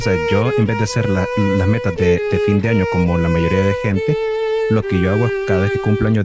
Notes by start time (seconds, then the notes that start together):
0.00 A#4
0.43 G#4
0.66 A#4
0.87 B4
1.96 A4
2.16 G#4
2.63 A#4
3.06 B4
3.94 A4
4.82 G4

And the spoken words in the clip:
sea, yo en vez de hacer las metas de, de, fin de año como la mayoría de gente, lo que yo hago es cada vez que cumplo año